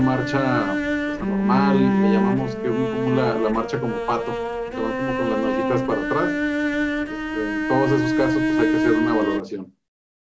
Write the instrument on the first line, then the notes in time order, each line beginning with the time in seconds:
cello
0.00 D4
1.21 G3
2.37 A3
3.55 A#3
4.72 C4
5.89 D4
7.06 D#4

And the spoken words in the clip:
marcha pues anormal, le llamamos que es muy común la, la marcha como pato, que van como con las nalguitas para atrás. Este, en todos esos casos, pues hay que hacer una valoración.